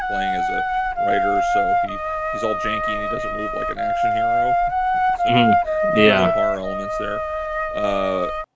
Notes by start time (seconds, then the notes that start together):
0.00 F#5
0.95 F5
1.87 D#5
3.75 F5
4.69 F#5
5.17 F5
5.64 D#5
6.09 E5
6.61 D#5